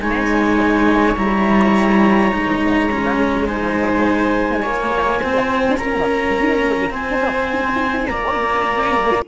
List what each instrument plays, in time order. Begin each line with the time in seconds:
0.00 cello G#3 D#4, viola C#5, clarinet G#5
1.16 cello G3 E4, clarinet A#5
2.31 cello G#3 D#4
2.91 cello C#4
3.45 cello D#4, viola C5, clarinet G#5
4.61 cello A#3 F4, viola C#5
5.19 cello C4, viola C5
5.76 cello C#4, viola A#4, clarinet A#5
6.90 cello C4, viola C5, clarinet G#5
8.06 cello A#3, viola D5, clarinet A#5